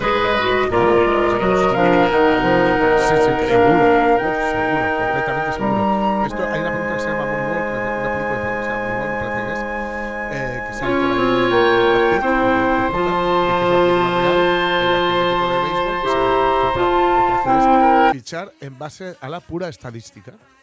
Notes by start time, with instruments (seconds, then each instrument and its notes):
0.00 bassoon G#3, clarinet G#4, oboe B4, flute D#5
0.39 clarinet F#4
0.70 bassoon A#3, clarinet F4, oboe A#4, flute D5
1.05 bassoon G#3
1.39 bassoon F#3, clarinet F#4, flute D#5
1.73 bassoon F3, clarinet D4, flute F5
2.10 bassoon D#3, clarinet D#4, flute F#5
2.42 bassoon F3
2.77 bassoon D#3
3.47 bassoon A#3, clarinet D4, flute F5
4.17 clarinet D#4, bassoon D#4, flute G5
5.59 bassoon G3, flute A#5
6.27 bassoon G#3, oboe C5, flute G#5
10.81 bassoon C#4, clarinet F4, oboe C#5
11.16 bassoon C4
11.50 bassoon A#3, flute G5
12.20 bassoon C4, clarinet E4, oboe C5
12.92 bassoon F3, clarinet F4, flute A5
16.02 bassoon E4, clarinet G4, flute A#5
16.74 bassoon F4, clarinet F4, flute A5
17.44 bassoon C4, clarinet E4, flute G5
17.80 oboe A#4